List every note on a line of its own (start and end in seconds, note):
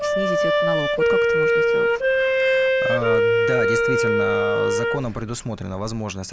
0.00 0.97 D5
0.97 1.97 A#4
2.00 3.00 C5
3.00 5.00 A#4